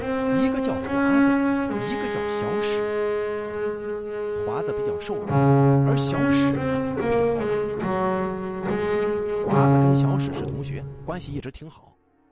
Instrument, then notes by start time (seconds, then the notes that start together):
double bass
0.00 C4
0.86 C#4
1.69 G#3
5.29 C#3
6.12 C#4
6.55 C4
7.00 A#3
7.39 G#3
7.82 F#3
8.69 G#3
9.51 C#3